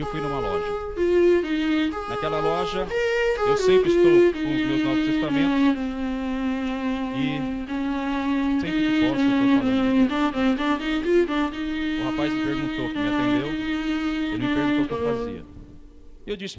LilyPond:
\new Staff \with { instrumentName = "viola" } { \time 4/4 \tempo 4 = 125 gis'2 f'4 dis'4 | gis'2 ais'4 gis'8 fis'8 | f'4 dis'2 cis'4 | c'1 |
cis'2 dis'4 cis'4 | c'4 d'8 c'8 d'8 dis'8 f'8 d'8 | dis'2. d'4 | dis'2 d'4 ais4 | }